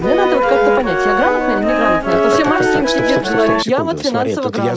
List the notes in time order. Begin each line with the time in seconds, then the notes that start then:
0.00 B3 F#4 B4 D#5
0.41 A#3 G#4 F5
0.60 G#3
0.81 A#3 F#4 C#5 F#5
1.21 B3 D#4 B4
1.40 C#5
1.61 C4 D#5 G#5
2.01 C#4 G#4 C#5 E5
2.41 D#4 F#4 F#5
2.63 A4
2.81 E4 B4 G#5
3.01 D#4
3.22 A3 E4 C#5 F#5
3.45 G#5
3.53 A5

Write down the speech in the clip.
Мне надо вот как-то понять, я грамотная или неграмотная. А то все Максим сидит, говорит, я вот финансово грамотный.